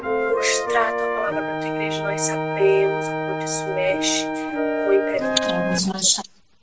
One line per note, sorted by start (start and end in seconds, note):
0.00 0.65 A3
0.00 0.32 C4
0.00 0.65 C5
0.00 0.35 F5
0.32 1.29 F4
0.32 0.66 D#5
0.65 1.27 A#3
0.65 4.52 A#4
0.65 1.31 D5
1.27 3.85 D#3
1.27 4.53 D#4
1.27 5.18 G5
3.89 4.50 D#4
4.50 5.15 D4
4.50 5.18 A#4
4.50 5.78 D#5
5.18 5.78 C4
5.18 5.78 C5
5.18 5.78 G#5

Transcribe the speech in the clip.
mostrar a tua palavra para a tua igreja. Nós sabemos o quanto isso mexe com o império. Nós